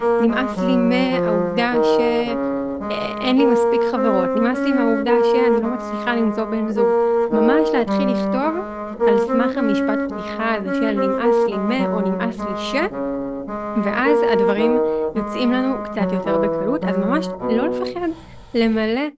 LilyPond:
\new Staff \with { instrumentName = "bassoon" } { \time 4/4 \tempo 4 = 107 ais8 gis8 fis4 f4 dis4 | cis4 gis4 ais4 c'4 | cis'4 ais4 gis2 | ais4 dis4 g4 gis4 |
ais8 c'8 cis'4 gis4 cis'8 c'8 | ais8 gis8 fis4 gis4 cis4 | gis4 ais4 dis4 gis4~ | gis8 fis8 e4 fis4 b,4 | }